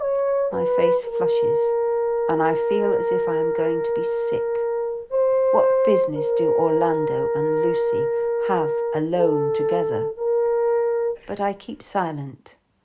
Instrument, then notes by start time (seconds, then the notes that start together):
horn
0.00 C#5
0.51 B4
1.03 A#4
5.10 C5
6.14 A#4
9.15 A4
10.16 A#4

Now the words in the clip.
My face flushes, and I feel as if I am going to be sick. What business do Orlando and Lucy have alone together? But I keep silent.